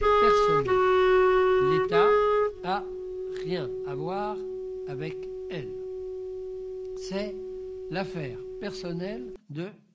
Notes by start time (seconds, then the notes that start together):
0.01 G#4
0.65 F#4
1.89 G#4
2.50 F#4